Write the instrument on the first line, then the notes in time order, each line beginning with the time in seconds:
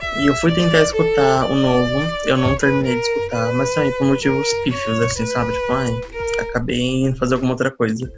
violin
0.00 E5
0.47 D5
0.92 A4
1.40 D5
2.35 C#5
2.61 B4
2.83 A#4
3.28 B4
4.21 A#4
4.70 C#5
5.15 B4
6.12 A#4